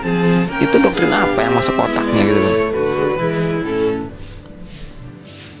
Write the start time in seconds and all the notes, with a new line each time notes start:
0.00 F3 C4 G#4 A5
0.47 A#3 C#4 A#4 G5
0.92 B3 D4 G#4 F5
1.18 G4
1.37 C4 E5
1.84 G#3 B3 E4
2.06 D5
2.26 A3 C#5
2.72 D3 F#4 B4
2.96 G#3
3.05 F#3
3.16 E3 G#3 E4
3.63 A2 C#4 A4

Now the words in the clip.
Itu doktrin apa yang masuk otaknya gitu loh?